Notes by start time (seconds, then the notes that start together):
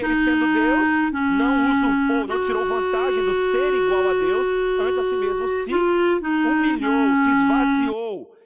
0.02 D#4
1.12 C#4
2.27 F#4
5.69 F4
6.20 D#4
6.79 C#4